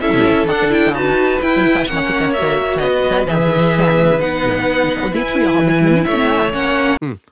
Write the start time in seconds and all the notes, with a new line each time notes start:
0.00 C#4 E4 A4 E5
0.47 D4 F#5
0.69 E4 G5
0.92 D#4 F#4 B4 A5
1.41 E4 G5
1.85 A#3 C#4 C#5 F#5
2.33 F#4 E5
2.78 B3 B4 D#5
3.27 E3 G#4 E5
4.19 B3 D#4 F#5
5.11 E4 G#5
5.58 E3
6.03 A3 C#5 E5
6.51 A#3 C#4 F#5